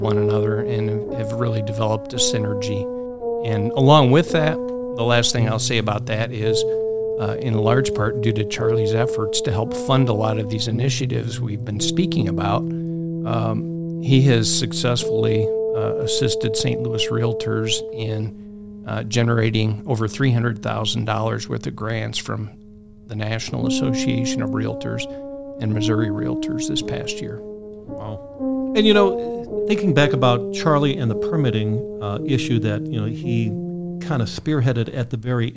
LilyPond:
\new Staff \with { instrumentName = "tuba" } { \time 4/4 \tempo 4 = 56 gis4 cis'4 b4 ais4 | b4 b,4 a4 gis4 | a4 b4 b,4 e4~ | e2 a2~ |
a4 gis2.~ | gis2 c'4 cis'4 | dis'4 gis4 cis'8 c'8 ais8 gis8 | g4 gis4 dis4 f4 | }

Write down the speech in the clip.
one another and have really developed a synergy. And along with that, the last thing I'll say about that is, uh, in large part due to Charlie's efforts to help fund a lot of these initiatives we've been speaking about, um, he has successfully uh, assisted St. Louis realtors in uh, generating over $300,000 worth of grants from the National Association of Realtors and Missouri Realtors this past year. Wow. And, you know, thinking back about Charlie and the permitting uh, issue that, you know, he kind of spearheaded at the very